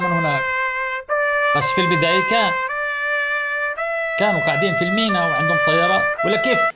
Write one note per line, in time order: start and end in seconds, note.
0.00 1.05 C5
1.08 1.61 D5
1.61 2.68 C5
2.68 3.75 D5
3.76 5.08 E5
5.08 6.15 D5
6.17 6.70 E5